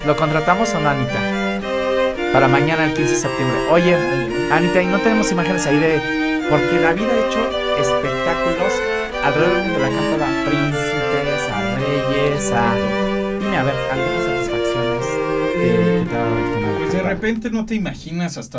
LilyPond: <<
  \new Staff \with { instrumentName = "violin" } { \time 4/4 \tempo 4 = 112 f''2 g''8 f''8 dis''4 | f''4 g''8 gis''8 ais''4 gis''4 | ais''4 g''4 gis''4 g''4 | f''4 dis''4 d''4 e''4 |
fis''4 g''4~ g''16 b''16 ais''8 a''8 g''8 | f''4 g''8 f''8 dis''4 d''4~ | d''4 dis''4 f''4 d''4 | c''2 ais'2 | }
  \new Staff \with { instrumentName = "violin" } { \time 4/4 d''2. c''4 | ais'2 c''2 | ais'1 | b'4 c''4 d''4 c''4~ |
c''4 d''4 c''8 d''8 e''4 | d''2 c''4 b'4~ | b'4 c''2 ais'4~ | ais'4 a'4 f'4 g'4 | }
  \new Staff \with { instrumentName = "viola" } { \time 4/4 ais'2 b'4 g'4 | f'4 dis'8 f'8 g'4 f'4~ | f'4 dis'4 d'4 dis'4 | f'4 g'2. |
a'4 g'8 f'8 e'2 | a'4 g'2.~ | g'2 f'2 | g'4 f'8 dis'8 d'4 dis'4 | }
  \new Staff \with { instrumentName = "cello" } { \time 4/4 ais4 gis4 g4 c'4 | d'4 dis'4 e'4 f'4 | d'4 c'4 ais4 dis'4 | d'4 c'4 b4 c'4 |
b8 a8 b4 gis4 cis'4 | d'8 c'8 b8 g8 c'4 g4~ | g4 c'8 ais8 a4 ais4 | dis4 f4 ais,4 dis4 | }
>>